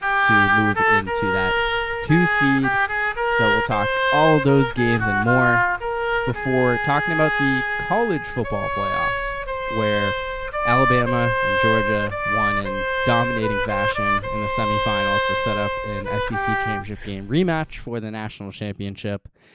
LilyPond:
\new Staff \with { instrumentName = "oboe" } { \time 4/4 \tempo 4 = 114 g'4. a'8 ais'2 | gis'4 g'8 gis'8 ais'4 c''4~ | c''8 ais'8 gis'8 fis'8 f'4 ais'4 | gis'1 |
cis''2 c''2 | d''4 c''2 d''4 | c''4. b'8 c''8 d''8 c''4~ | c''2~ c''8 b'8 g'4 | }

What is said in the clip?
to move into that two seed. So we'll talk all those games and more before talking about the college football playoffs, where Alabama and Georgia won in dominating fashion in the semifinals to set up an SEC championship game rematch for the national championship.